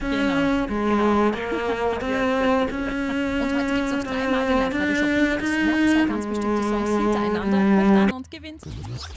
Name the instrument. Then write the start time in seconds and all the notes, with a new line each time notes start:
cello
0.00 C#4
0.69 G#3
1.33 A#3
2.00 C4
2.70 C#4
4.04 C4
4.71 D4
5.40 D#4
6.07 G#3
7.41 G3